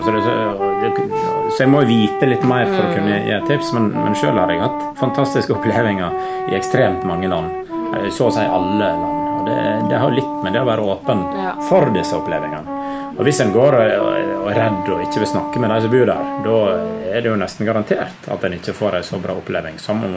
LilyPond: \new Staff \with { instrumentName = "saxophone" } { \time 4/4 \tempo 4 = 112 e'4 g'4 a'4 g'4~ | g'2~ g'16 e'4 d'8.~ | d'4~ d'16 cis'4 d'4 fis'8.~ | fis'2~ fis'16 e'4 d'8.~ |
d'1~ | d'8 cis'4 d'2 cis'8~ | cis'8 fis'4. e'4 d'4~ | d'2 cis'4 a4 | }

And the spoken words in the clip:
Så, så, jeg må vite litt mer for å kunne gi et tips, men, men sjøl har jeg hatt fantastiske opplevelser i ekstremt mange land. Eh, Så å si alle land. Og det, det har litt med det å være åpen for disse opplevelsene. Og hvis en går og og er redd og ikke vil snakke med de som bor der, da er det jo nesten garantert at en ikke får en så bra opplevelse som om